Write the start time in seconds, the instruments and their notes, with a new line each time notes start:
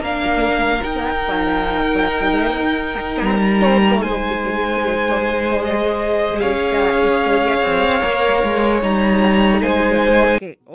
0.00 cello A#3, viola D4, violin A#4 F5
0.81 viola D#4, cello D#4, violin G5
3.21 cello G3, violin A#5
4.00 cello G#3, violin C5 G#5
5.61 viola G#4, violin D#5
6.39 cello C#4, violin C#5 F5
7.62 cello C4
8.00 cello A#3, viola A#4
8.43 cello G#3
8.81 cello G3, viola D#4, violin A#5
9.62 cello G#3, violin C5 G#5